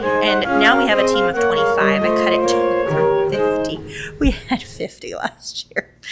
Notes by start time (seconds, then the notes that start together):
0.00 G#3 D#4 C5 G#5
0.24 F#5
0.43 C#4 F4 G#4 F5
0.68 F#4 A#4
0.87 C4 G#4 C5 D#5
1.12 F5
1.32 A#3 A#4 C#5 F#5
1.54 G#3 F5
1.76 G3 D#5
1.99 A3 F4 C5
2.41 A#3 C#5
2.88 D#3 G4 A#4
3.29 G#3 G#4 C5
3.35 D#4